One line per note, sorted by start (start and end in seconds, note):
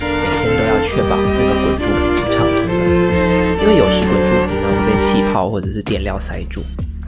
0.00 0.89 D3
0.00 0.43 D4
0.00 0.44 A#4
0.00 0.89 F5
0.43 0.85 C4
0.43 0.89 A4
0.85 1.78 G3
0.85 1.30 A#3
0.85 1.80 G4
0.85 1.79 D#5
1.34 1.78 C4
1.78 2.64 A#3
1.78 2.23 D4
1.78 2.25 F4
1.78 2.66 D5
2.26 2.69 E4
2.26 2.67 G4
2.64 3.54 F3
2.64 3.11 F4
2.64 4.46 A4
2.64 3.56 C5
3.11 3.55 D#4
3.57 4.49 F#3
3.57 5.36 D4
3.57 4.02 D5
4.05 4.47 C5
4.47 5.36 G3
4.47 5.36 G4
4.47 5.36 A#4